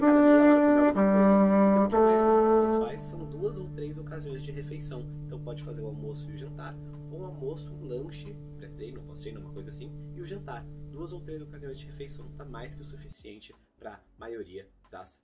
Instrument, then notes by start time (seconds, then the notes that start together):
bassoon
0.00 D4
0.95 G3
1.90 A3
2.84 D3